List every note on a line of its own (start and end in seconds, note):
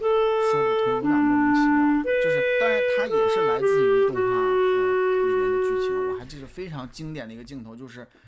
0.00 1.02 A4
1.02 2.04 D4
2.04 3.08 B4
3.08 3.59 A4
3.59 4.11 G4
4.12 6.19 F#4